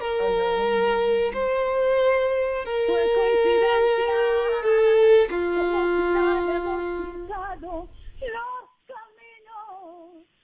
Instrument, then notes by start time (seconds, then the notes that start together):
violin
0.00 A#4
1.33 C5
2.65 A#4
4.62 A4
5.30 F4